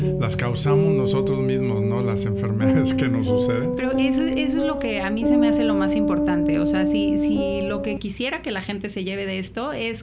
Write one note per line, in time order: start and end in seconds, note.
0.00 0.64 F#3
0.64 2.59 G3
2.59 3.24 C4
3.25 3.91 B3
3.91 4.55 C4
4.55 5.20 C#4
5.21 7.33 D4
7.35 7.97 C#4